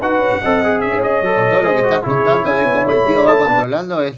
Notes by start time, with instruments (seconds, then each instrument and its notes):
0.00 tuba D#4, trombone F#4, horn B4, trumpet F#5
0.18 tuba C#4
0.41 tuba C4, trombone A4, horn D#5
0.63 trombone G#4
0.80 tuba C#4, horn C#5, trumpet E5
1.03 trumpet D#5
1.21 tuba F#3, trombone A4
1.61 tuba G#3, trombone G#4, horn C5
1.83 trombone F#4
2.02 tuba C#3, trombone E4, horn G#4, trumpet C#5
2.43 tuba C#4, horn C#5, trumpet G#5
2.64 tuba B3
2.87 tuba A3, trumpet B5
3.04 tuba G#3
3.26 tuba A3, trumpet A5
3.44 tuba B3, trombone D4, horn B4